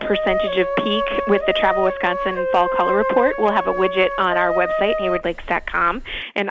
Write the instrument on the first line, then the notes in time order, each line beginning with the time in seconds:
flute
0.00 D#5
0.46 C#5
1.40 D#5
1.87 C#5
2.35 C5
3.30 C#5
4.27 D#5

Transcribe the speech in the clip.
percentage of peak with the Travel Wisconsin Fall Color Report. We'll have a widget on our website, haywardlakes.com, and